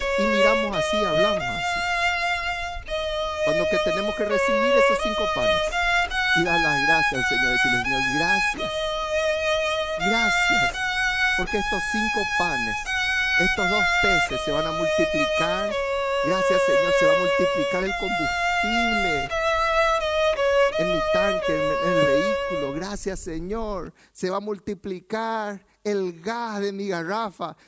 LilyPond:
\new Staff \with { instrumentName = "violin" } { \time 4/4 \tempo 4 = 84 cis''4 dis''4 f''2 | dis''2 cis''4 dis''4 | f''8 fis''8 gis''4 fis''4 gis''4 | dis''2 f''4 fis''4 |
gis''2 fis''4 f''4 | dis''2 cis''2~ | cis''4 f''2 e''4 | dis''8 cis''8 dis''4 cis''2 | }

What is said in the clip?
Y miramos así, hablamos así. Cuando que tenemos que recibir esos cinco panes y dar las gracias al Señor, decirle, Señor, gracias, gracias, porque estos cinco panes estos dos peces se van a multiplicar. Gracias Señor, se va a multiplicar el combustible en mi tanque, en el vehículo. Gracias Señor, se va a multiplicar el gas de mi garrafa.